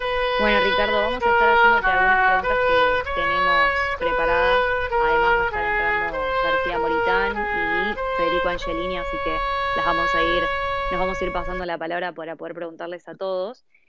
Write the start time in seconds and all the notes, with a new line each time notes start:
0.00 B4
1.21 A#4
1.82 F#4
2.42 B4
3.05 C#5
4.00 B4
4.90 A#4
5.51 G#4
6.12 C5
6.73 A#4
7.34 G#4
7.95 C5
8.60 C#5